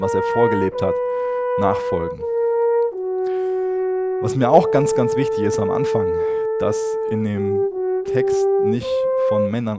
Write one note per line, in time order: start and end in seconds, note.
0.00 0.71 A#4
0.72 2.18 B4
2.19 2.92 A#4
2.92 4.38 F#4
4.39 7.32 A4
7.34 7.70 G4
7.71 8.03 F#4
8.03 8.76 G4
8.80 9.51 C5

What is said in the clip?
was er vorgelebt hat, nachfolgen. Was mir auch ganz, ganz wichtig ist am Anfang, dass in dem Text nicht von Männern